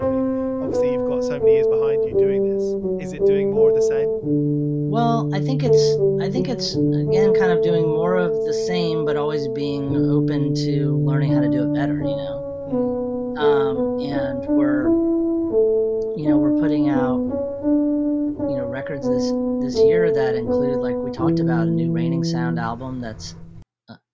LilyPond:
\new Staff \with { instrumentName = "tuba" } { \time 4/4 \tempo 4 = 85 c'4 b4 a4 g4 | fis8 g8 a4 d2 | a8 g8 fis8 d8 a2~ | a2 d2 |
d'4 cis'4 b4 a8 b8 | cis'8 d'8 e'4 a4 d'4 | b8 cis'8 d'4 cis'4 b4 | a4 b4 e2 | }